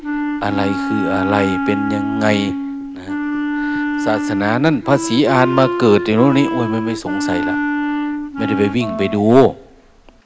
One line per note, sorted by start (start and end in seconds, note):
0.00 0.43 D4
0.43 3.04 C#4
3.04 4.80 D4
4.81 5.23 E4
5.23 6.10 F4
6.13 7.00 E4
7.03 8.31 D4
8.31 8.75 C#4
8.76 9.20 A3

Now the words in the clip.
อะไรคืออะไรเป็นยังไงนะศาสนานั่นภาษีอานมาเกิดอย่างนี้โอ้ยไม่ไม่สงสัยละไม่ได้ไปวิ่งไปดู